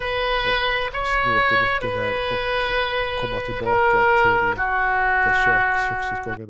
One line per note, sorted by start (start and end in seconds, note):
0.00 0.90 B4
0.93 1.81 C#5
1.81 3.62 B4
3.64 4.55 A#4
4.57 6.37 F#4